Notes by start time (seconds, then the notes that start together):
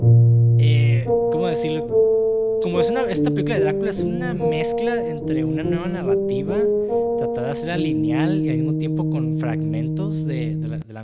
0.00 A#2
1.05 A#3
1.89 A3
2.73 A#3
3.13 D3
3.54 G3
3.97 F3
4.39 A#3
5.21 D#3
5.63 F3
6.04 G3
6.47 G#3
6.88 A#3
7.72 D#3